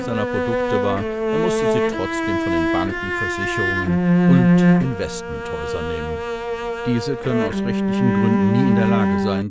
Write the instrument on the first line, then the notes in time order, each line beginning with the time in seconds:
cello
0.00 B3
0.99 A3
1.91 E4
2.90 F4
3.86 F3
4.81 A#3
7.26 A3
7.51 G3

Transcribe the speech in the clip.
seiner Produkte war, er musste sie trotzdem von den Banken, Versicherungen und Investmenthäusern nehmen. Diese können aus rechtlichen Gründen nie in der Lage sein,